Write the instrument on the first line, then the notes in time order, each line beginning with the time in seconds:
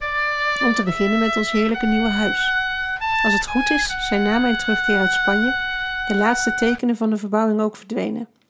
oboe
0.00 D5
0.85 E5
1.73 F#5
3.00 A5
3.47 G#5
3.89 F#5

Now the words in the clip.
Om te beginnen met ons heerlijke nieuwe huis. Als het goed is, zijn na mijn terugkeer uit Spanje de laatste tekenen van de verbouwing ook verdwenen.